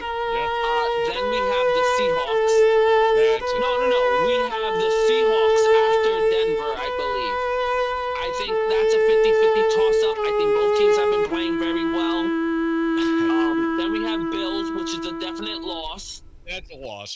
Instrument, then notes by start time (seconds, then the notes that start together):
violin
0.00 A#4
1.14 B4
2.26 A4
3.40 B4
4.49 A4
6.77 B4
8.46 A4
10.16 G#4
11.30 E4